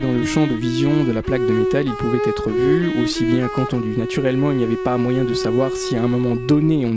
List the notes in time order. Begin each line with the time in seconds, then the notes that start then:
0.00 D#4
0.61 E4
1.23 F#4
1.86 G#4
2.48 F#4
2.81 D#4
3.13 E4
3.41 G#4
3.74 F#4